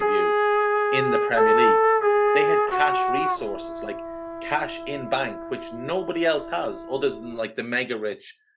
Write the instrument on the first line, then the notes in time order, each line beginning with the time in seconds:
trombone
0.00 G#4
1.35 A4
2.02 G#4
2.71 F#4
3.38 E4